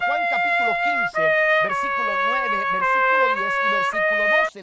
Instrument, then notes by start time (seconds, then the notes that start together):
trumpet
0.00 F5
1.13 D#5
1.68 C#5
2.81 C5
3.35 C#5
3.92 D#5